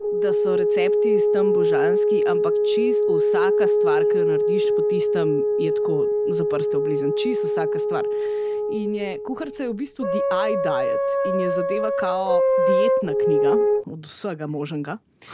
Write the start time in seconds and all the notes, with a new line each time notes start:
0.00 G#4
9.99 C#5
12.26 C5
13.05 G#4